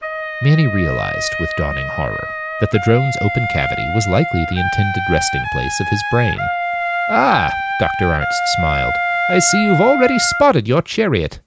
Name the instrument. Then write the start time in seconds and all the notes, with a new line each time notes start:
trumpet
0.01 D#5
2.73 F5
4.55 G5
5.44 G#5
6.37 F5
7.29 G5
8.20 F5